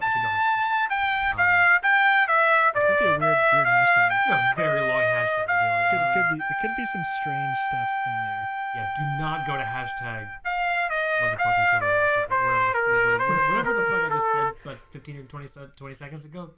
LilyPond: \new Staff \with { instrumentName = "trumpet" } { \time 4/4 \tempo 4 = 132 a''2 g''4 f''4 | g''4 e''4 d''4 e''4 | f''4 g''4 dis''2 | f''2 g''2~ |
g''1~ | g''2. f''4 | dis''4 f''4 d''4 c''4 | ais'4 c''4 ais'4 a'4 | }